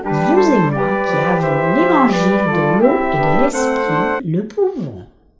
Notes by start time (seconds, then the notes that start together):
0.00 G3 D4 G4 B4
0.36 A4 C5
0.71 G4 B4 D5
1.07 F3
1.40 E3 C5 E5
1.78 F3
2.11 G3 B4 D5
2.46 F4 A4
2.80 C4 E4 G4 E5
3.15 B3 D4
3.51 A3 C4 C5 F#5
3.84 D4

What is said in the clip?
Vous et moi qui avons l'évangile de l'eau et de l'esprit le pouvons.